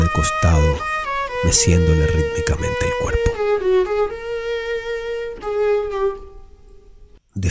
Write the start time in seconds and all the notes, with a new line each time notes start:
0.00 D#5
0.52 B4
0.79 D#5
1.04 C#5
1.28 B4
1.55 A#4
2.58 B4
3.09 A#4
3.35 G#4
3.60 F#4
3.85 G#4
4.10 A#4
5.41 G#4
5.90 G4